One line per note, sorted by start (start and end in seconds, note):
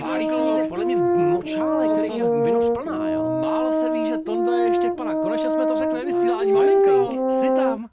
0.00 0.71 D#4
0.71 1.41 F4
1.43 2.09 D#4
2.09 2.79 A#3
2.84 4.25 D#4
4.25 4.95 F4
4.95 6.01 D#4
6.01 6.37 F4
6.37 7.06 G4
7.06 7.76 C4